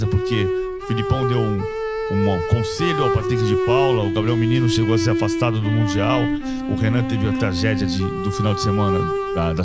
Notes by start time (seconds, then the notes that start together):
0.01 F#4
0.80 G4
1.59 A4
2.78 G4
3.20 F#4
4.00 E4
5.62 D4
6.40 C4
7.99 G4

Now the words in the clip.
né? Porque o Filipão deu um um conselho ao Patrick de Paula. O Gabriel Menino chegou a ser afastado do Mundial. O Renan teve a tragédia de, do final de semana, da, da